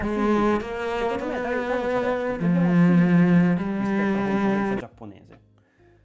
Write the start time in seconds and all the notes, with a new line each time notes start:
0.01 G#3
0.60 A#3
1.19 B3
2.39 F3
3.57 G3